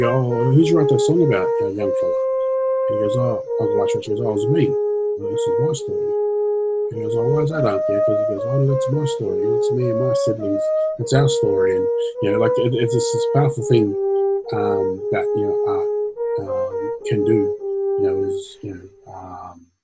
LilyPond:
\new Staff \with { instrumentName = "horn" } { \time 4/4 \tempo 4 = 104 c''8 ais'8 gis'4 ais'4 c''4~ | c''2 ais'4 gis'4~ | gis'4 ais'4 gis'2 | ais'4 dis''4. cis''8 c''8 ais'8 |
gis'4 cis''4 dis''4 ais'4~ | ais'4 b'4 ais'4. gis'8 | g'4 ais'4 gis'2 | ais'8 c''8 ais'8 gis'4 g'4. | }